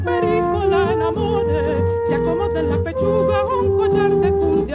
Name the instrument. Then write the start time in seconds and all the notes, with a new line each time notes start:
horn
0.03 F4
0.60 G4
0.86 A4
1.17 A#4
2.91 C5
3.50 G4